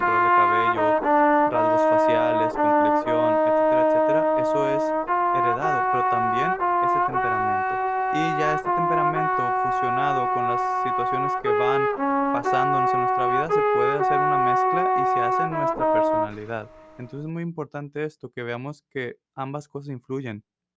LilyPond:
\new Staff \with { instrumentName = "trombone" } { \time 4/4 \tempo 4 = 118 f'4. dis'8 d'4 dis'4~ | dis'4 d'4 dis'2~ | dis'2 f'4 fis'4~ | fis'4 f'4 fis'2~ |
fis'4 f'4 fis'2~ | fis'2~ fis'8 gis'4 cis'8~ | cis'8 fis'2 gis'4 fis'8~ | fis'2~ fis'8 e'8 dis'4 | }